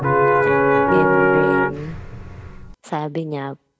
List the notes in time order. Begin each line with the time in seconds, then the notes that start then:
0.00 C#3 F4 G#4 B4
0.44 C#4
0.87 F#3 F#4 A#4